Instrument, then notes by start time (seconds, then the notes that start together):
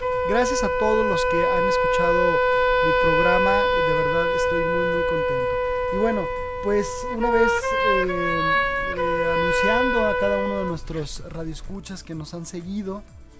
oboe
0.00 B4
7.19 A#4
7.61 C5
8.07 C#5
8.96 B4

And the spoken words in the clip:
Gracias a todos los que han escuchado mi programa, de verdad estoy muy muy contento. Y bueno, pues una vez eh, eh, anunciando a cada uno de nuestros radioescuchas que nos han seguido,